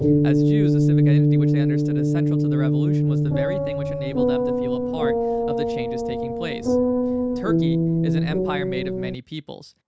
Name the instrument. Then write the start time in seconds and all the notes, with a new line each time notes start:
tuba
0.00 D3
3.30 C#4
4.15 B3
4.97 A#3
6.65 B3
7.45 E3
8.32 F#3